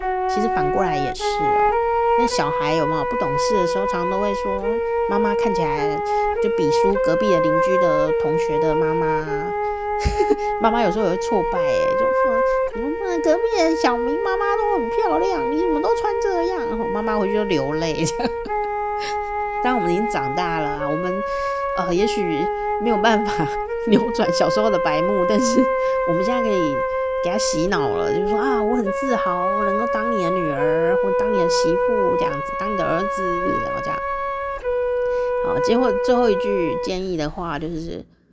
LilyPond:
\new Staff \with { instrumentName = "flute" } { \time 4/4 \tempo 4 = 52 fis'4 gis'8 ais'8 b'2 | ais'4 gis'8 ais'8 c''4 ais'4 | gis'4. ais'8 c''4 ais'4~ | ais'1 |
gis'2 cis''4 gis'4~ | gis'8 ais'8 c''2. | gis'4 cis''4. b'4. | cis''2 b'2 | }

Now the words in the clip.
其实反过来也是哦。那小孩有没有不懂事的时候，常常都会说妈妈看起来就比输隔壁的邻居的同学的妈妈。妈妈有时候也会挫败，哎，就说你说妈，隔壁的小明妈妈都很漂亮，你怎么都穿这样？然后妈妈回去就流泪。当我们已经长大了啊，我们呃，也许没有办法扭转小时候的白目，但是我们现在可以。给他洗脑了，就是说啊，我很自豪，我能够当你的女儿，或当你的媳妇这样子，当你的儿子，然后这样。好，最后最后一句建议的话就是：